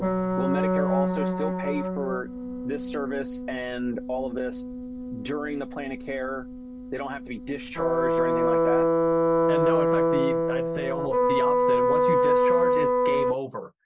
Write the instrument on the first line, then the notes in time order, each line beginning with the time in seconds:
bassoon
0.00 F#3
2.20 B3
7.74 E3
11.10 B3